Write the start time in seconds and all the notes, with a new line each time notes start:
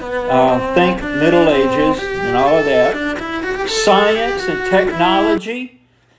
0.00 B3
0.48 C4
1.01 D4
1.49 C4
1.97 G4
2.46 A4
2.92 D4
3.19 E4
3.43 F#4
3.54 G4
3.67 A4
4.15 G4
4.39 F#4
4.90 E4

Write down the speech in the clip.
Uh, think Middle Ages and all of that. Science and technology